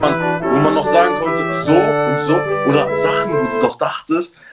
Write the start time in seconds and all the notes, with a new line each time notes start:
0.00 E3 E4 G4 B4
0.20 D4 F#4
0.39 G3 C#4 E4 A4
0.82 F#3 D4 A4 D5
1.22 E3 G4 B4 E5
1.46 C#5
1.64 D3 A4 D5 F#5
2.26 C5 D5
2.43 G3 G4 B4
2.86 G#3 E4 E5
3.28 A3 A4 C5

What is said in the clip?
man, wo man noch sagen konnte, so und so. Oder Sachen, wo du doch dachtest,